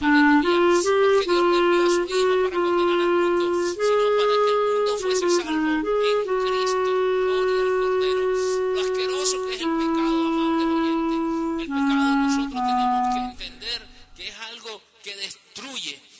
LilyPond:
\new Staff \with { instrumentName = "clarinet" } { \time 4/4 \tempo 4 = 144 d'4 f'4 g'4 f'4~ | f'4 fis'4 f'2~ | f'4 gis'2. | fis'8 f'8 dis'4 gis'4 fis'4~ |
fis'1~ | fis'2. e'4~ | e'1 | cis'2 b2 | }